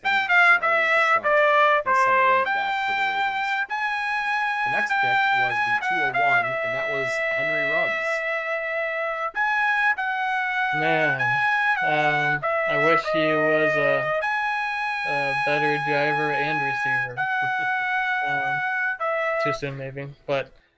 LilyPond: \new Staff \with { instrumentName = "trumpet" } { \time 4/4 \tempo 4 = 98 g''8 f''8 e''4 d''4 c''4 | g''2 gis''2 | g''4 gis''8 fis''8 f''8 e''4.~ | e''2.~ e''16 gis''8.~ |
gis''16 fis''2 gis''4 fis''8.~ | fis''16 e''4 dis''2 gis''8.~ | gis''1 | fis''2. e''4 | }